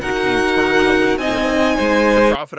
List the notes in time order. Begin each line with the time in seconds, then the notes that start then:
0.00 D#4 F#4 A#4 F#5
1.17 C4 D#4 D#5 G#5
1.76 G#3 C5